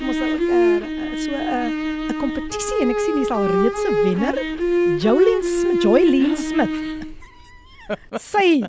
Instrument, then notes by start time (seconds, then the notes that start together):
viola
0.00 D#4
0.38 F4
0.82 D#4
2.50 G#4
3.34 G4
3.73 G#4
4.17 C#4
4.35 D#4
4.58 F4
5.02 F#4
5.41 F4
6.26 D#4